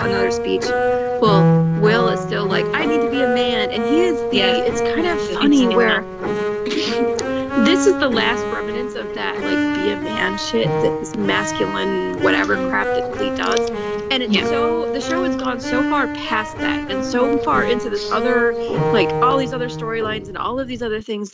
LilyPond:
\new Staff \with { instrumentName = "double bass" } { \time 4/4 \tempo 4 = 96 ais4 b4 e4 fis4 | gis8 ais8 b4 ais4 b8 ais8 | gis4 fis4 gis4 ais8 c'8 | cis'4 gis2 d'4 |
dis'4 dis4 dis'4. d'8 | c'8 b8 c'8 ais8 gis4 ais4 | c'4 d'4 dis'8 d'8 c'8 ais8 | gis4 ais4 dis2 | }